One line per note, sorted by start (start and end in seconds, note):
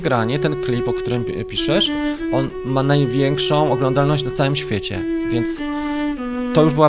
0.01 1.55 F#4
1.57 1.86 E4
1.86 2.16 D4
2.18 2.49 E4
2.49 4.95 F#4
4.95 5.56 E4
5.58 6.17 D4
6.17 6.78 B3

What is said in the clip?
granie, ten klip, o którym piszesz, on ma największą oglądalność na całym świecie, więc to już była